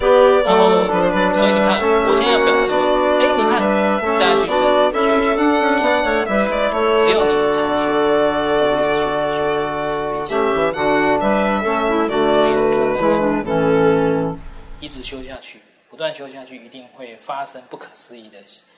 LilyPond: <<
  \new Staff \with { instrumentName = "violin" } { \time 4/4 \tempo 4 = 134 d''2 b'16 c''16 b'8 e''4~ | e''4 fis''4 d''2 | e''2 d''4 e''4 | fis''2 e''8 d''8 cis''4 |
d''1~ | d''2. e''4 | fis''4 e''2 d''4 | b'2 a'2 | }
  \new Staff \with { instrumentName = "clarinet" } { \time 4/4 g'4 a'4. d''8 b'4 | a'8 g'8 fis'2. | b'4 a'8 g'8 fis'4 a'4~ | a'4 d''8 cis''8 b'4 a'4~ |
a'1~ | a'2. g'4 | fis'4 b'4 a'8 e'8 fis'4~ | fis'4 e'8 d'8 cis'2 | }
  \new Staff \with { instrumentName = "trombone" } { \time 4/4 b4 a4 d'2 | cis'2 d'2~ | d'4 cis'4 d'4 e'4 | d'2 e'2 |
fis'1~ | fis'2. cis'4 | d'2 cis'4 a4~ | a4 gis4 e2 | }
  \new Staff \with { instrumentName = "bassoon" } { \time 4/4 b4 fis4 f8 fis8 g4 | a4 ais4 b4. a8 | g4 a4 b4 cis'4 | d'8 cis'8 b8 a8 g8 gis8 a4 |
d1~ | d2. a8 e8 | d4 g4 a4 d4~ | d4 e4 a,2 | }
>>